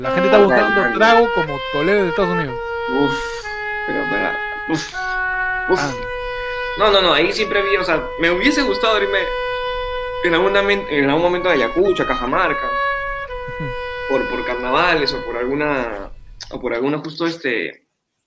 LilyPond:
\new Staff \with { instrumentName = "oboe" } { \time 4/4 \tempo 4 = 122 c'4 g'4 a'8 ais'8 c''4 | ais'8 a'8 ais'2 gis'4~ | gis'2 fis'2 | b'2. cis''4 |
b'1~ | b'2. cis''4 | dis''4 cis''2 b'4~ | b'1 | }